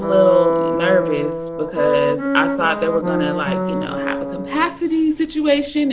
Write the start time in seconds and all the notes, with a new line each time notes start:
0.00 E3
1.74 B3
2.16 C#4
2.58 G#3
3.01 F3
3.44 F#3
3.87 C#3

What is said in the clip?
little nervous because i thought they were gonna like you know have a capacity situation